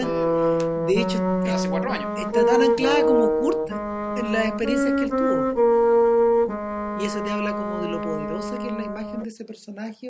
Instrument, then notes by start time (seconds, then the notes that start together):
bassoon
0.00 E3
0.94 F#3
1.86 G#3
2.31 A#3
2.77 D#3
3.68 G#3
4.62 C#4
5.09 C4
5.54 A#3
6.47 G#3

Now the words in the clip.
Eh, De hecho, hace cuatro años. está tan anclada como Kurt en las experiencias que él tuvo. Y eso te habla como de lo poderosa que es la imagen de ese personaje